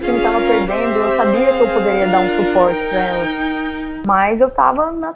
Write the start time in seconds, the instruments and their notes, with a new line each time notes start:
0.00 cello C#4, viola F4, violin G#4 F5
0.35 violin A#4
0.67 cello C4, viola G4, violin C5 E5
1.33 viola G#4, violin F5
2.00 cello D4, viola F4, violin A#4
2.67 viola D#4, cello D#4, violin G5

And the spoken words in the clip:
time estava perdendo e eu sabia que eu poderia dar um suporte para elas, mas eu estava na